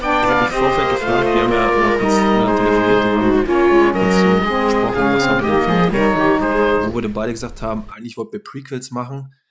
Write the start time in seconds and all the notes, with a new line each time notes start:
0.00 B3 D4 D5 G5
0.27 F5
0.49 C4 G4 C5 D#5
0.75 A#3
1.00 A3 F4 F5
1.25 D#5
1.48 A#3 A#4 D5
1.74 G#3
1.98 G3 D#4 D#5
2.46 G#3 G#4 C5
2.95 G#2
3.20 F#4
3.43 A#3 C#4 F4 C#5
3.70 G#3
3.93 F#3 A#4 D#5
4.43 G#3 C4 G#4
4.94 C#3 C#4 F5
5.18 C4
5.40 D#3 A#3 G4 D#5
5.67 F3 G#4
5.90 G3 D#4 A#4 C#5
6.14 D#3 G4
6.40 G#3 G#4 C5